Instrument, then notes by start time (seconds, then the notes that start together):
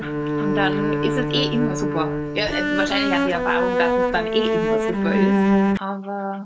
cello
0.00 D3
2.50 D4
2.89 C#4
3.31 B3
4.13 A3
4.93 G3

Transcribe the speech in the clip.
Und dann ist es eh immer super. Ja, äh, wahrscheinlich hat die Erfahrung, dass es dann eh immer super mhm. ist. Aber.